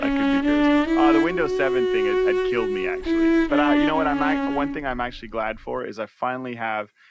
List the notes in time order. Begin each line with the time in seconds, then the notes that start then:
0.00 C#4
0.43 D4
0.85 E4
1.27 F#4
3.05 E4
3.49 D4
3.92 C#4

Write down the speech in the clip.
I could be cursed. Uh, the Windows 7 thing had, had killed me, actually. But uh, you know what? I'm One thing I'm actually glad for is I finally have